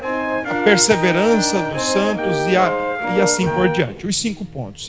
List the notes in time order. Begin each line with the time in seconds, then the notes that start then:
0.00 C4 D#4 C5 G#5
0.43 D4 F4 A#4 F5
0.87 D#4 G5
1.29 D4
1.72 C4 C5 G#5
2.15 A#3 G4 G5
2.56 G#3 C5 F5
3.01 A#3 D4 A#4
3.41 D#3 A#3 G5